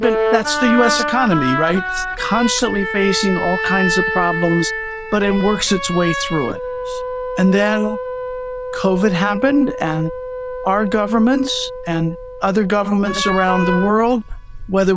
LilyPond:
\new Staff \with { instrumentName = "oboe" } { \time 4/4 \tempo 4 = 138 a4 d'2 e'4 | fis'4 b'4 a'2~ | a'1 | b'4 cis''2 b'4~ |
b'1~ | b'1~ | b'1~ | b'2 cis''4 b'4 | }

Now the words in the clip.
been, that's the U.S. economy, right? Constantly facing all kinds of problems, but it works its way through it. And then COVID happened and our governments and other governments around the world, whether it